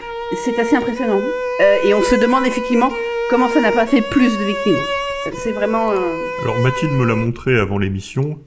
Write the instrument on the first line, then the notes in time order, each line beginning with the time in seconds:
violin
0.00 A#4
0.95 B4
2.89 A#4
3.86 C#5
5.32 B4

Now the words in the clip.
C'est assez impressionnant. Euh, et on se demande effectivement comment ça n'a pas fait plus de victimes. C'est vraiment. Alors, Mathilde me l'a montré avant l'émission.